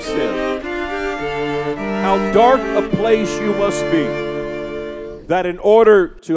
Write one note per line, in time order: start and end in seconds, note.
0.00 0.60 C4
0.00 0.57 D#4
0.00 0.31 A4
0.00 0.59 D#5
0.31 0.60 G4
0.60 1.17 D4
0.60 2.31 D4
0.60 0.89 F4
0.60 1.75 F5
0.89 1.18 G4
1.19 1.77 D3
1.19 1.76 A4
1.75 2.33 G3
1.75 2.32 A#4
1.75 2.89 E5
2.31 2.90 A3
2.31 2.88 C#4
2.31 2.60 A4
2.61 2.90 G4
2.89 5.19 D3
2.89 5.19 A3
2.89 5.19 F4
2.89 5.18 D5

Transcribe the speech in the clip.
sin. How dark a place you must be that in order to